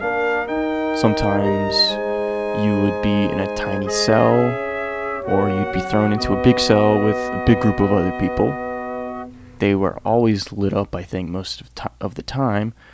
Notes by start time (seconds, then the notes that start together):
0.00 A#3 D4 A#4 F5
0.46 D#4 G5
1.42 G3 A#5
1.87 G#3 C5 G#5
3.85 G#4 D#5
4.29 C#4 C#5 E5
5.23 A#3 F#4 F#5
5.72 F#3
6.16 B3 B4 D#5